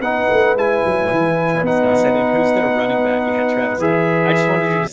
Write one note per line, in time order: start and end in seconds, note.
0.00 0.27 B3
0.00 0.57 D#4
0.00 4.86 B4
0.00 0.55 F#5
0.29 0.55 A3
0.55 0.82 G#3
0.55 1.65 E4
0.55 1.66 G#5
0.85 1.10 F#3
1.10 1.62 E3
1.62 3.78 B3
1.62 3.79 D#4
1.62 3.81 F#5
3.78 4.86 E3
3.78 4.87 G#4
3.78 4.87 E5